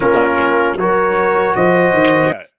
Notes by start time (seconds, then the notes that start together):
0.00 A#3 C#4 F4 A#4
0.76 F#3 F#4 A#4 C#5
1.55 F3 C5 D#5
1.92 D#3